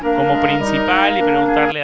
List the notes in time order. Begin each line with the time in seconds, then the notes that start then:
0.00 A#3 D4 A#4 F5
0.30 G#3
0.58 G3 D#4 D#5
0.87 G#3 F5
1.17 A#3 D4
1.47 G#4